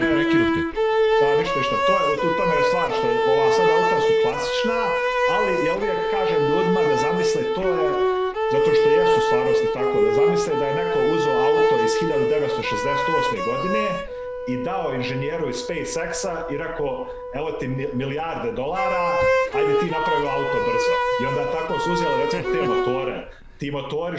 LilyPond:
\new Staff \with { instrumentName = "violin" } { \time 4/4 \tempo 4 = 83 e'4 a'4 cis''4 b'4 | a'2 b'2 | a'2~ a'8 fis'4 a'8~ | a'4. gis'4 a'4.~ |
a'4. b'4 cis''4 b'8~ | b'1~ | b'2 c''4 gis'8 ais'8 | b'2 ais'4 fis'4 | }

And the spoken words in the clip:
to je... prekiruh te. Da, ništa, ništa. To je, u tome je stvar što je, ova sad auta su klasična, ali ja uvijek kažem ljudima da zamisle to je zato što jesu stvarnosti tako, da zamisle da je neko uzeo auto iz 1968. godine i dao inženjeru iz SpaceX-a i rekao, evo ti milijarde dolara, ajde ti napravi auto brzo. I onda tako su uzeli recimo te motore, ti motori